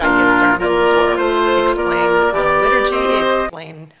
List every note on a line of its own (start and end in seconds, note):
0.00 0.59 A#2
0.00 0.57 D4
0.00 0.58 F4
0.00 0.58 A#4
0.57 1.18 A#3
0.57 2.31 F4
0.57 1.17 A#4
0.57 1.16 D5
1.16 1.75 A3
1.16 1.74 C5
1.16 1.75 C5
1.75 2.33 A#3
1.75 2.34 A#4
1.75 2.92 D5
2.31 2.90 B3
2.31 3.48 G4
2.31 2.91 D5
2.90 3.48 C4
2.90 3.49 C5
2.90 3.50 D#5